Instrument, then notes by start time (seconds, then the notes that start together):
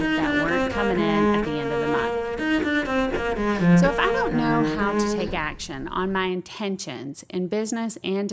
cello
0.00 D#4
0.23 D4
0.49 C4
0.71 A#3
0.96 G#3
1.44 A#3
2.38 D#4
2.63 D4
2.86 C4
3.15 A#3
3.36 G#3
3.60 F3
3.86 A#3
4.31 D#3
4.78 G#3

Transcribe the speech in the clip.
that weren't coming in at the end of the month. So, if I don't know how to take action on my intentions in business and